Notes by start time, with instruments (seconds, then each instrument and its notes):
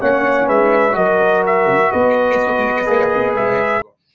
0.00 tuba A#3, trombone C#4, horn C#5, trumpet F#5
0.46 tuba G#3, horn B4, trumpet E5
0.91 tuba F#3, trombone F#4, horn A#4, trumpet D#5
1.45 trumpet E5
1.91 tuba B3, horn B4, trumpet D#5
2.85 tuba A#3, trombone G#4
3.33 tuba G#3, trumpet E5